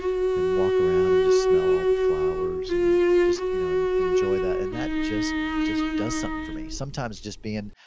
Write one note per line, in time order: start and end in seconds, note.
0.00 2.69 F#4
2.69 3.36 F4
3.37 4.71 F#4
4.71 6.74 D#4